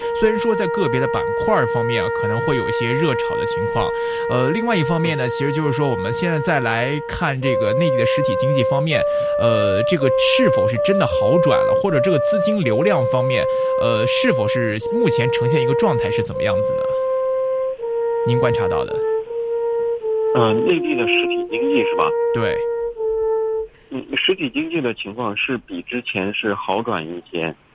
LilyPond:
\new Staff \with { instrumentName = "horn" } { \time 4/4 \tempo 4 = 81 ais'1~ | ais'1~ | ais'2 c''2 | d''4. c''4 d''8 c''4 |
d''4 c''2. | ais'2 c''2 | ais'4. a'8 ais'4 a'4 | f'4 ais'2 a'4 | }